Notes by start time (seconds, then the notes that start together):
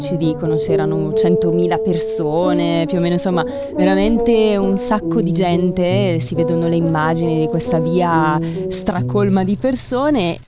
0.00 C#4
0.22 B3
0.43 A3
0.67 G3
1.09 A3
2.42 D4
2.85 C#4
3.31 B3
3.49 C#4
3.75 D4
4.15 A#3
4.60 B3
5.01 E3
5.50 F#3
5.90 B2
6.35 B3
6.81 C#4
7.01 B3
7.21 A#3
7.65 B3
8.11 E3
8.53 F#3
8.96 B2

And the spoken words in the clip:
ci dicono c'erano 100.000 persone, più o meno insomma, veramente un sacco di gente, si vedono le immagini di questa via stracolma di persone